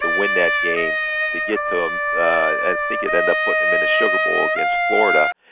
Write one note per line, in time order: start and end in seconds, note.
0.00 0.75 D5
0.75 1.51 D#5
1.55 3.05 D5
3.05 4.56 D#5
4.56 5.32 F5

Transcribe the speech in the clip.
to win that game to get to him. Uh, I think it ended up putting him in the Sugar Bowl against Florida.